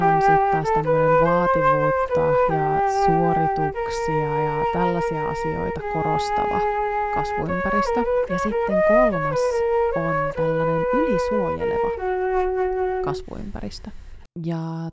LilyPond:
\new Staff \with { instrumentName = "flute" } { \time 4/4 \tempo 4 = 145 g'4. a'8 b'4 c''4~ | c''4 b'4 g'2~ | g'4 ais'2.~ | ais'2 gis'2~ |
gis'2 cis''4 ais'8 b'8 | cis''8 ais'8 dis''4 cis''8 b'8 ais'4 | cis''4 b'2. | ais'4 fis'2. | }